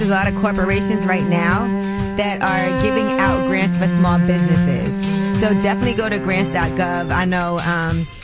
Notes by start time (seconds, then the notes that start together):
0.00 G3
2.40 C4
3.58 F3
4.80 G3
6.01 C3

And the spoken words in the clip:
There's a lot of corporations right now that are giving out grants for small businesses. So definitely go to grants.gov. I know, um,